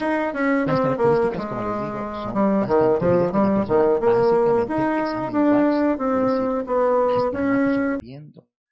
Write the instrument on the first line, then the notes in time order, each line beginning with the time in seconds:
bassoon
0.00 D#4
0.33 C#4
0.67 C4
0.97 A#3
1.37 G#3
2.33 G3
2.67 D#3
2.99 F3
3.32 G3
3.68 D#3
3.99 A#3
4.68 D#4
5.32 D4
5.98 C4
6.66 B3
7.32 C#4